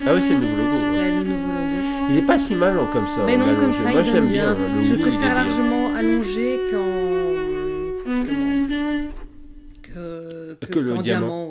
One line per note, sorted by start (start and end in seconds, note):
0.00 0.41 C#4
0.41 1.24 D4
1.25 2.49 C#4
2.49 4.55 D4
4.55 4.97 C#4
4.97 5.99 D4
5.99 6.20 E4
6.21 8.05 F#4
8.05 8.26 B3
8.27 8.68 C#4
8.68 9.10 D4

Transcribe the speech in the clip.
Ah oui, c'est le nouveau logo. hein. Ouais, le nouveau logo. Il est pas si mal hein, comme ça. Mais hein, non, allongé. comme ça, Moi, il je l'aime bien. bien. Le Je goût, il est préfère bien. largement allongé qu'en... Comment Que, Que le diamant.